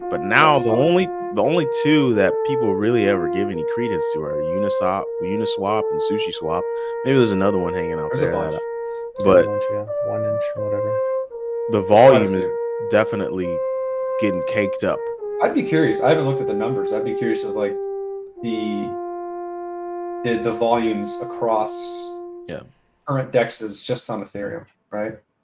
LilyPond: \new Staff \with { instrumentName = "horn" } { \time 4/4 \tempo 4 = 85 f'2 ais'4 a'4 | f'4 ais'4 c''4 ais'4 | a'4 ais'2.~ | ais'4 c''4 d''4 c''4 |
ais'2. c''4~ | c''4 ais'8 gis'8 g'2~ | g'2 f'2~ | f'1 | }